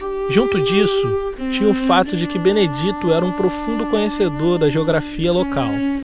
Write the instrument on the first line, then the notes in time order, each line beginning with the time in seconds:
viola
0.00 G4
1.38 C4
2.05 D4
5.37 C#4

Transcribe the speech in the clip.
Junto disso, tinha o fato de que Benedito era um profundo conhecedor da geografia local.